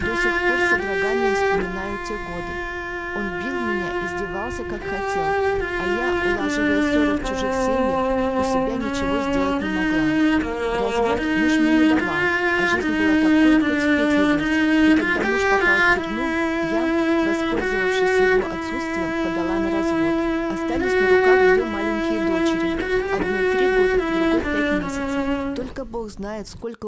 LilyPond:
\new Staff \with { instrumentName = "cello" } { \time 4/4 \tempo 4 = 75 f'4 g'4 f'2~ | f'2 g'4 f'4 | d'4 c'2 cis'4 | dis'4 ais4 dis'4 f'4 |
dis'4 d'4 dis'8. f'16 g'8 f'8 | e'2 fis'4 e'4~ | e'2 fis'4 e'4~ | e'8 fis'16 g'16 fis'4 e'8 d'8 cis'4 | }